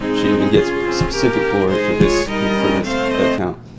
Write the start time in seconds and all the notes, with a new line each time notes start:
0.00 G#3 C4 D#4 G#4
0.55 C#4 F4
0.85 C4
1.11 A#3 G4 A#4
1.67 G#3 D#4 G#4 C5
1.97 F4 C#5
2.26 G3 D#4 A#4 D#5
2.56 C#4
2.82 A3 C4 C5 F5
3.09 D#5